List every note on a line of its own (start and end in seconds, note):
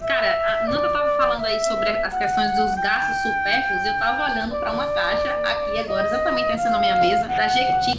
0.00 0.66 E5
0.66 1.35 D5
1.38 2.07 E5
2.09 2.75 F#5
2.75 4.48 G5
4.50 5.86 D5
5.86 6.55 D#5
6.55 7.24 F5
7.25 7.93 F#5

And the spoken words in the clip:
Cara, a Nanda tava falando aí sobre as questões dos gastos supérfluos. Eu tava olhando para uma caixa aqui agora, exatamente essa na minha mesa, da Jequiti,